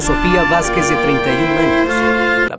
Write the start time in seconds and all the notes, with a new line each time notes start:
0.00 D4 F4 D5 A5
0.63 A#3 G5
1.26 E4 C5
1.86 A3 F4 F5